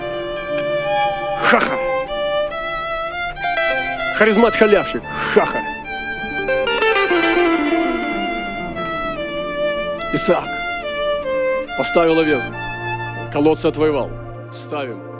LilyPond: \new Staff \with { instrumentName = "violin" } { \time 4/4 \tempo 4 = 144 d''1 | c''4 d''4 e''4. f''8 | g''4. f''8 e''2 | a''2 g''2 |
a''8 g''4. f''2~ | f''4 e''4 d''2 | e''4 f''4 d''4 c''4 | f''4 g''4 a''2 | }